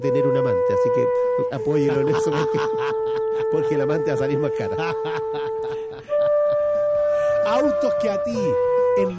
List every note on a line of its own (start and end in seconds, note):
0.00 1.52 B4
1.55 6.08 A4
6.08 8.34 D5
8.34 9.10 B4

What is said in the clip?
tener un amante, así que apóyelo en eso porque, porque el amante va a salir más cara. Autos que a ti, en